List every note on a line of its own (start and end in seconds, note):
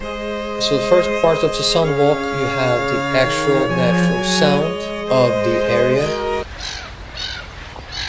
0.00 1.82 G#3
0.00 5.99 G#4
0.00 1.83 C5
0.00 1.83 D#5
1.82 2.74 C#4
1.82 5.06 C#5
1.82 3.68 F5
2.77 3.23 C#3
3.23 3.68 D#3
3.68 4.14 F3
3.68 4.61 G#5
4.16 4.62 F#3
4.61 6.43 G#3
4.61 6.43 D#5
5.07 5.99 C5
5.99 6.43 F#4
5.99 6.43 A#4